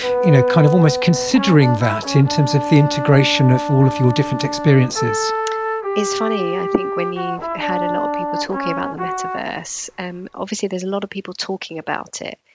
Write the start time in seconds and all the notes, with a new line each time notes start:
0.00 B3
1.36 C#4
1.59 D4
1.80 E4
2.04 C#4
2.24 D4
4.95 A4
5.82 G4
7.15 F#4
7.41 E4
7.59 D4
8.52 C#4
8.98 F#4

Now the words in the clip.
you know, kind of almost considering that in terms of the integration of all of your different experiences? It's funny, I think, when you've had a lot of people talking about the metaverse, um, obviously there's a lot of people talking about it.